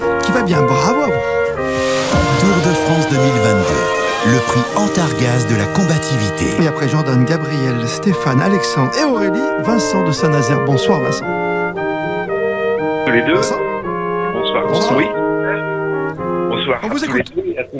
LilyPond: <<
  \new Staff \with { instrumentName = "trumpet" } { \time 4/4 \tempo 4 = 115 ais'4 f''2 dis''4 | f''4 g''4 f''4 dis''4 | d''4 dis''2.~ | dis''2.~ dis''8 d''8~ |
d''4. ais'4 c''4 d''8~ | d''8 dis''4 f''4 g''4 dis''8~ | dis''8 g''4 c''4 cis''4. | c''4 ais'2 gis'4 | }
  \new Staff \with { instrumentName = "horn" } { \time 4/4 f'4 c''4 cis''4 c''4 | ais'2 c''2 | ais'1~ | ais'1~ |
ais'4. g'4 a'4 ais'8~ | ais'4. gis'4 g'8 gis'8 ais'8~ | ais'4. c''8 ais'8 gis'4 ais'8~ | ais'8 gis'4. g'4 f'4 | }
  \new Staff \with { instrumentName = "trombone" } { \time 4/4 cis'4 f'4 ais'4 g'4 | f'4 dis'4 c'4 f'4~ | f'4 g'2.~ | g'2.~ g'8 f'8~ |
f'4. dis'2 f'8~ | f'8 ais8 c'8 d'4 dis'4 ais8~ | ais8 dis'2 f'4 dis'8~ | dis'2~ dis'8 cis'8 c'4 | }
  \new Staff \with { instrumentName = "tuba" } { \time 4/4 ais4 a4 ais4 c'4 | d'4 dis'4 a2 | ais4 dis2.~ | dis2.~ dis8 ais8~ |
ais4. dis'4 d'8 c'8 ais8 | gis8 g4 f4 dis8 f8 g8~ | g8 dis4 gis8 g8 f4 g8 | gis4 dis2 f4 | }
>>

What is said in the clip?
qui va bien. Bravo à vous. Tour de France 2022 le prix Antargaz de la combativité. Et après Jordan, Gabriel, Stéphane, Alexandre et Aurélie, Vincent de Saint-Nazaire. Bonsoir Vincent. Tous les deux. Vincent bonsoir. Bonsoir. Oui. Bonsoir On vous écoute. et à tout